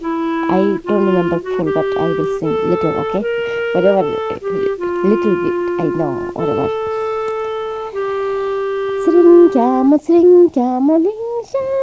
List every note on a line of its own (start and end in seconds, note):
0.00 0.79 E4
0.84 1.42 F4
1.42 1.62 F#4
1.63 2.41 G4
2.41 3.20 A4
3.20 3.97 A#4
3.97 4.37 A4
4.41 4.77 G4
4.77 6.35 F4
6.36 7.92 A4
7.92 9.89 G4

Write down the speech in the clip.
I don't remember full, but I will sing little, okay? Whatever, little bit I know, whatever. Sring jam, sring jam, ling sha,